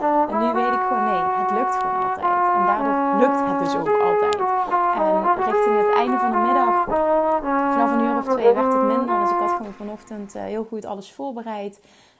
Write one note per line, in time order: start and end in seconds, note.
0.00 0.28 D4
0.30 0.54 E4
0.54 2.19 F#4
2.22 2.77 F4
2.77 3.85 C#4
3.85 4.38 G#4
4.38 4.66 F#4
4.70 4.96 F4
4.96 5.23 D#4
5.23 5.37 F4
5.37 5.50 F#4
5.50 6.05 G#4
6.06 6.33 F#4
6.33 6.88 F4
6.90 7.42 D#4
7.42 8.24 C#4
8.24 8.38 C4
8.40 8.53 A#3
8.53 9.07 C4
9.07 9.62 F4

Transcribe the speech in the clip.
En nu weet ik gewoon, nee, het lukt gewoon altijd. En daardoor lukt het dus ook altijd. En richting het einde van de middag, vanaf een uur of twee, werd het minder. Dus ik had gewoon vanochtend uh, heel goed alles voorbereid.